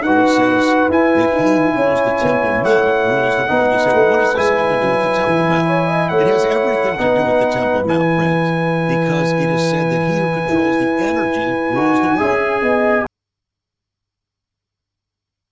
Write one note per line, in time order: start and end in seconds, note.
0.00 0.87 D#4
0.00 0.89 F#4
0.00 1.75 B4
0.00 0.89 F#5
0.88 1.32 E4
0.88 3.47 E4
0.88 2.64 G#5
1.32 1.75 D#4
1.75 2.19 C#4
1.75 3.49 C#5
2.21 2.63 B3
2.63 3.50 A3
2.63 4.37 F#5
3.47 3.93 B3
3.47 4.34 D#4
3.47 5.66 B4
3.93 4.36 A3
4.36 4.80 G#3
4.36 6.97 E4
4.36 6.08 G#5
4.80 5.24 F#3
5.26 6.10 E3
5.66 5.86 C#5
5.86 6.08 D#5
6.08 6.97 A3
6.08 6.97 C#5
6.08 7.82 F#5
6.98 7.84 B3
6.98 7.83 D#4
6.98 12.17 B4
7.83 10.44 E3
7.83 11.74 E4
7.83 13.07 G#5
10.49 11.74 E4
11.74 12.18 D#4
11.74 12.18 F#4
12.17 12.62 C#4
12.17 13.05 G#4
12.17 12.60 E5
12.62 13.05 B3
12.62 13.05 D#5